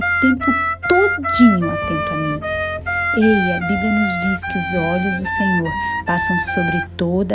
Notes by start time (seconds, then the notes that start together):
0.00 F5
0.40 E5
0.82 F5
1.23 E5
1.60 D5
2.41 D#5
2.85 F5
3.20 G5
3.60 F5
4.41 G5
5.23 A5
5.64 A#5
6.06 A5
6.46 G5